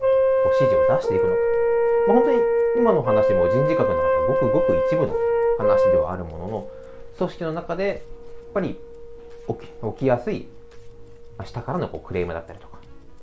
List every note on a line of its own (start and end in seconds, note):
0.00 1.02 C5
1.04 3.04 A#4
3.04 5.08 C5
5.10 5.60 A#4
5.60 6.09 C5
6.09 13.21 A#4